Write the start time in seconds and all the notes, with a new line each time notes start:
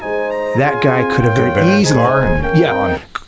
0.00 G#3 D#4 C5 G#5
0.30 A#5
0.61 C#4 F4 G#4 G#5
0.92 C4
1.20 A#3 C#5 G5
1.80 G#3 D#4 C5 G#5
2.37 A#3 C#4 A#4 G5
2.69 C4 D#4